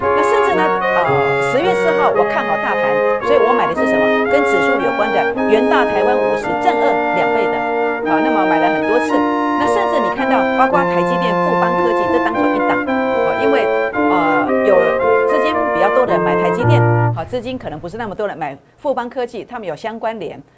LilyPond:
<<
  \new Staff \with { instrumentName = "trumpet" } { \time 4/4 \tempo 4 = 112 cis''4. dis''8 f''4 fis''4 | dis''2 cis''4 dis''4 | f''4 g''4 gis''2 | f''2. g''4~ |
g''8 gis''8 ais''2 g''4 | a''2. g''8 f''8 | g''2 f''4 dis''4 | f''8 dis''8 d''4 c''4 ais'4 | }
  \new Staff \with { instrumentName = "horn" } { \time 4/4 gis'4 ais'8 c''8 cis''2~ | cis''4 c''4 ais'4 gis'4~ | gis'4 ais'4 gis'4 c''4 | ais'1~ |
ais'2 d''4 c''4~ | c''2. b'4 | c''4 cis''4 a'8 b'8 c''4~ | c''4 ais'4 a'4 f'4 | }
  \new Staff \with { instrumentName = "trombone" } { \time 4/4 f'4 fis'4 gis'4 ais'4 | gis'2 f'4 dis'4 | cis'2 dis'2 | d'2. dis'4~ |
dis'4 f'2 e'4 | f'1 | e'2 f'4 g'4 | f'2 dis'4 d'4 | }
  \new Staff \with { instrumentName = "tuba" } { \time 4/4 cis'4 fis4 cis4 fis4 | gis2 ais4 c'4 | cis'4 ais4 c'4 gis4 | ais2. dis'4~ |
dis'4 d'4 ais4 c'4 | f2 f'8 e'8 d'4 | c'8 ais8 a4 d'4 c'8 ais8 | a4 ais4 f4 ais,4 | }
>>